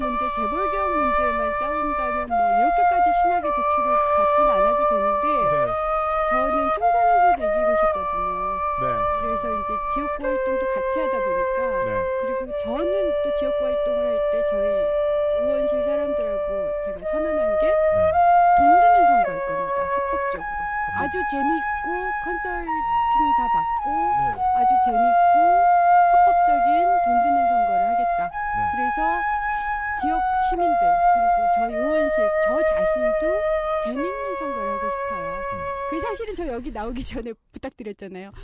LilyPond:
\new Staff \with { instrumentName = "flute" } { \time 4/4 \tempo 4 = 53 d''2 f''4 d''4~ | d''4 dis''4 f''8 dis''8 d''4~ | d''4 c''2 d''4~ | d''2. dis''4 |
f''4 cis''4 gis''2 | ais''4 gis''8 fis''8 f''2~ | f''4 gis''4. fis''8 f''4 | dis''2 cis''2 | }